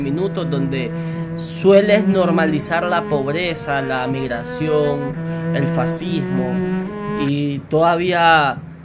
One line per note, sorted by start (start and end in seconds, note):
0.01 1.72 E3
1.73 2.57 F#3
2.57 3.42 G#3
3.44 4.28 A#3
4.28 5.14 B3
5.14 6.00 E3
6.00 6.86 F#3
6.86 7.29 G#3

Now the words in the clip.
minutos donde sueles normalizar la pobreza, la migración, el fascismo y todavía